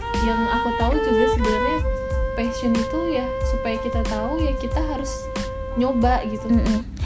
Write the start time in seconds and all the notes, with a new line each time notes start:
0.00 A#4
0.93 A4
1.38 B4
1.82 C5